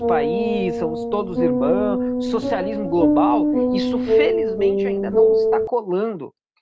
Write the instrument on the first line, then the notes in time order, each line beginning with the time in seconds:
tuba
0.00 A#3
1.35 B3
2.41 C#4
2.99 D4
3.53 B3
4.06 A3
4.57 G3
5.12 A3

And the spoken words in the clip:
país, somos todos irmãos, socialismo global, isso felizmente ainda não está colando